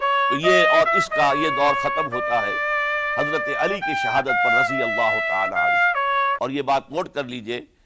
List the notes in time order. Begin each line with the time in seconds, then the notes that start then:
0.00 C#5
0.43 D#5
0.84 E5
1.10 D#5
1.28 C#5
2.11 D5
3.81 G5
4.27 F5
4.68 E5
5.54 F5
5.94 C#5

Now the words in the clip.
تو یہ اور اس کا یہ دور ختم ہوتا ہے۔ حضرت علی کی شہادت پر رضی اللہ تعالی عنہ۔ اور یہ بات نوٹ کر لیجیے